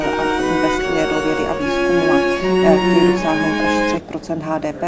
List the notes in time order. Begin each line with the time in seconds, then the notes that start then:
0.00 D#4 F#4 A#4 F#5
0.40 B4
0.81 A#3 C#5
1.60 C#4 F4 G#5
2.40 F#3 F#4 A#5
2.80 F4
3.16 G#3 D#4 G#5
3.58 C5